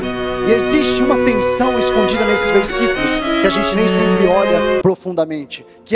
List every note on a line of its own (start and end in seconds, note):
0.00 1.61 B2
0.00 1.60 B3
0.00 1.61 F#4
0.00 1.07 D#5
1.07 1.60 B4
1.60 2.14 B3
1.60 2.14 F#4
1.60 2.68 B4
1.60 2.12 D#5
2.12 2.40 A#3
2.12 2.69 G#4
2.12 2.66 F5
2.42 2.69 G#3
2.67 2.94 A#3
2.67 2.96 F#4
2.67 2.95 C#5
2.67 3.21 F#5
2.94 3.19 C4
2.94 3.23 D#4
2.94 3.48 D#5
3.19 3.72 C#4
3.19 3.75 E5
3.25 3.50 E4
3.49 3.75 G#4
3.49 4.30 C#5
3.73 4.25 F#3
3.73 4.28 A4
3.73 4.81 D#5
4.25 4.78 G#3
4.25 4.56 G#4
4.31 4.81 C5
4.58 4.81 F#4